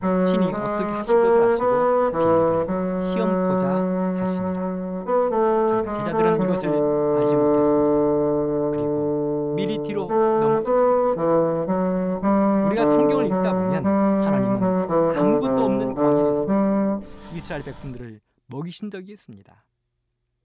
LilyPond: \new Staff \with { instrumentName = "bassoon" } { \time 4/4 \tempo 4 = 113 fis4 gis4 ais4 b4 | e4 fis2.~ | fis4. b8 a4 gis8 a8 | fis8 d2.~ d8~ |
d2. a4 | b4 e4 fis4 g4 | d4 fis4 g4. fis8 | e8 d8 c4 d4 g4 | }